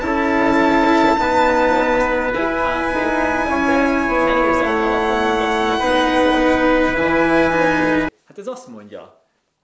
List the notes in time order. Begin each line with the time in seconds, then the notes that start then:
0.00 C#4 E4 A5
0.06 A4
1.16 B3 D#4 B4
2.32 E4 G#5
2.92 D#4
3.49 C#4 C#5
4.08 B3
4.63 A3 F#5
5.79 B3 D#4 B4
6.94 E3 E4 G#5
7.50 D#4